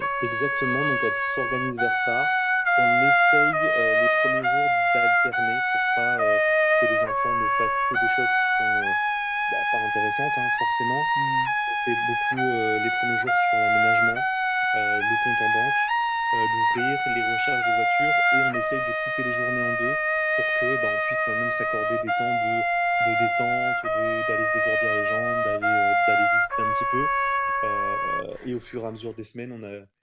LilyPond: \new Staff \with { instrumentName = "trumpet" } { \time 4/4 \tempo 4 = 68 cis''2 fis''4 f''4 | dis''4 f''4 fis''4 dis''4 | cis''4 fis''4 gis''2 | ais''4 gis''4 fis''4 f''4 |
fis''4 gis''4 ais''4 fis''4 | f''4 dis''2.~ | dis''4 f''2 dis''4~ | dis''4 f''4 cis''2 | }